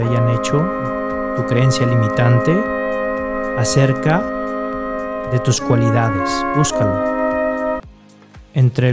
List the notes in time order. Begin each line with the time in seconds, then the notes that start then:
0.00 G#3 C4 G#4 D#5
5.57 C#4 C#5
6.14 F4
6.69 C4 D#4 D#5